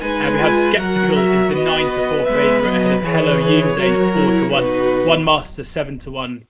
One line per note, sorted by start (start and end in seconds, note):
0.00 0.76 G#3
0.00 0.38 D#4
0.00 0.77 B4
0.00 0.75 G#5
0.39 0.75 F4
0.75 1.51 F#3
0.75 2.25 F#4
0.75 1.52 A#4
0.75 1.14 F#5
1.14 1.52 E5
1.51 2.26 B3
1.51 3.77 B4
1.51 2.24 D#5
2.24 2.63 G#3
2.24 3.01 B3
2.24 2.61 E5
2.62 3.01 F#3
2.62 2.99 D#5
3.02 3.75 E3
3.02 3.78 G#4
3.02 4.50 C#5
3.75 4.50 F#3
3.75 4.14 F#4
3.75 4.52 A#4
4.14 4.51 E4
4.50 5.27 B2
4.50 5.26 D#4
4.50 5.27 F#4
4.50 5.25 B4